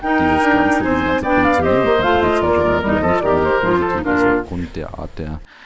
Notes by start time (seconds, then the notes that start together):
0.00 D#4 A#4 G5
0.42 D4
0.80 C4 C5 G#5
1.22 B3 D4 D5 G5
1.43 F5
1.58 G4 C5 D#5
1.64 C4
1.84 A#3
2.02 A3 F4 F5
2.22 D#5
2.41 A#3 A#4 D5
2.65 G#3
2.82 G3 D#4 D#5
3.00 F3 F4 A4
3.19 D#3 G4 A#4 D5
3.43 C5
3.62 F3 F4
3.80 A4
3.94 D#4
4.03 A#2 D4 F4 A#4